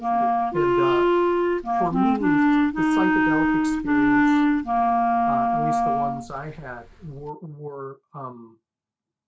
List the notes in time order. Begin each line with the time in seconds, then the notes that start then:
0.00 A#3
0.52 F4
1.63 A#3
1.90 C4
2.19 D4
2.72 D#4
3.83 D4
4.64 A#3